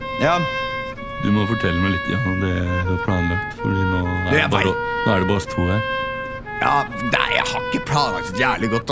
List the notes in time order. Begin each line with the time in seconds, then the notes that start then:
0.00 C5
0.96 C#5
2.64 C5
2.84 A#4
3.07 G#4
3.57 A#4
4.03 G#4
4.52 A#4
5.46 C5
6.45 G#4
6.90 C#5
7.13 B4
7.26 A#4
7.39 B4
7.87 A#4
8.32 B4
8.59 C#5